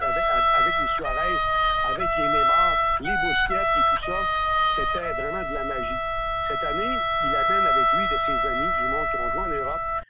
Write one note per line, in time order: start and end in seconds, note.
0.00 1.00 E5
1.04 1.99 D#5
1.99 2.99 E5
3.04 3.49 F#5
3.49 3.99 E5
4.01 5.01 D#5
5.01 10.01 E5